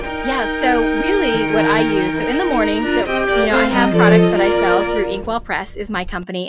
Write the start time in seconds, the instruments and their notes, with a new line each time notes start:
0.00 viola D#4, cello D#4, violin A#4 G5
1.33 cello D#3
2.20 cello D#4
2.62 violin A#5
2.82 cello D4, viola F4
3.04 cello C4, viola G4, violin D#5 G5
3.27 cello A#3, violin D5
3.48 cello A3, viola C4, violin C5 F5
3.69 cello G3, violin A#4 D#5
3.90 cello F3, viola F4, violin A4 D5
4.16 violin D#5
4.34 cello A#3, violin A#4 D5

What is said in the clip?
Yeah. So, really, what I use, so in the morning, so, you know, I have products that I sell through Inkwell Press, is my company.